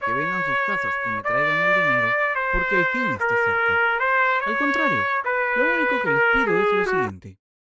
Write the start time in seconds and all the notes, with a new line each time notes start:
0.01 C#5
1.24 D5
2.35 C5
3.20 A#4
3.99 C5
4.40 C#5
5.25 B4
6.06 A#4
6.46 G#4
6.86 F#4